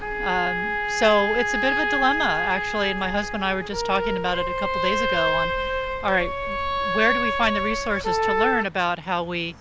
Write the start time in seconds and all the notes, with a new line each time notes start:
0.00 G#4
3.71 A#4
4.32 C5
6.18 C#5
8.04 A4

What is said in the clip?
Um, so it's a bit of a dilemma, actually. And my husband and I were just talking about it a couple days ago. On, all right, where do we find the resources to learn about how we,